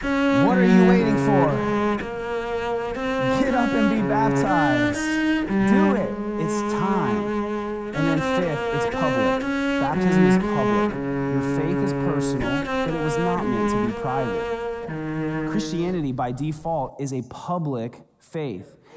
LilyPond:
\new Staff \with { instrumentName = "cello" } { \time 4/4 \tempo 4 = 121 cis'4 fis4 cis4 gis4 | ais2 c'4 cis'4 | cis4 d'4 dis'4 g4 | gis1 |
cis'8 c'8 ais4 c'4 cis'4 | fis4 gis4 cis2~ | cis4 cis'8 c'8 ais4 gis4 | ais2 dis2 | }